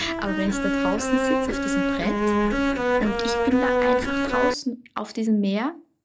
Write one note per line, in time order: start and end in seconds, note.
0.00 0.25 E4
0.25 0.50 D#4
0.50 0.98 C#4
0.98 1.49 C4
1.51 2.01 C#4
2.03 2.51 G#3
2.51 2.76 C#4
2.76 3.01 B3
3.03 3.52 A#3
3.52 4.02 B3
4.05 4.29 C#4
4.29 4.54 B3